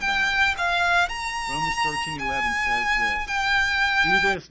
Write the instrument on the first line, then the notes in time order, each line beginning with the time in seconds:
violin
0.00 G5
0.58 F5
1.09 A#5
2.18 G#5
3.27 G5